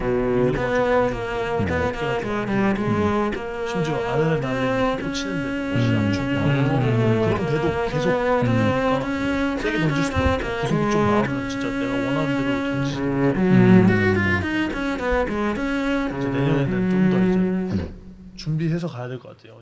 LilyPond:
\new Staff \with { instrumentName = "cello" } { \time 4/4 \tempo 4 = 108 b,4 b4 ais4 b8 ais8 | gis8 g8 gis4 ais2 | c'4 cis'2.~ | cis'16 a4 ais4 b4 c'8.~ |
c'16 cis'4 dis'8 cis'8 c'8 ais8 gis8.~ | gis16 cis'2. cis8. | fis4 fis'8 f'8 dis'8 cis'8 b8 gis8 | cis'4 cis4 fis2 | }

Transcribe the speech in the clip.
어, 이두가 좀 안 좋은데 음. 어, 어깨가 좀 안 좋은데 음. 심지어 아드레날린이 솟구치는데도 시합 준비하면서 음. 그런데도 계속 안 음. 좋으니까 음. 세게 던질 수도 없고 구속이 좀 나오면 진짜 내가 원하는 대로 던지지도 못하겠고 음. 그래가지고 네. 좀 이제 내년에는 좀 더 이제 음. 준비해서 가야 될 것 같아요.